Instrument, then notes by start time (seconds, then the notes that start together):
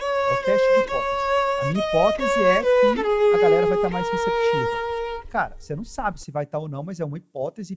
violin
0.00 C#5
0.43 C5
0.87 C#5
1.75 D#5
2.19 C#5
2.63 B4
2.96 A4
3.03 G#4
3.92 A#4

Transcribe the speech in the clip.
É o teste de hipótese. A minha hipótese é que a galera vai estar mais receptiva. Cara, você não sabe se vai estar ou não, mas é uma hipótese.